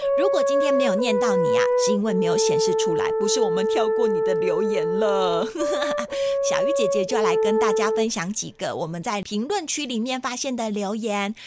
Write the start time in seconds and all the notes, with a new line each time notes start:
0.00 C#5
0.98 B4
2.04 A4
5.57 D5
6.08 C#5
7.09 A4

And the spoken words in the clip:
如果今天没有念到你啊，是因为没有显示出来，不是我们跳过你的留言了。小鱼姐姐就要来跟大家分享几个我们在评论区里面发现的留言。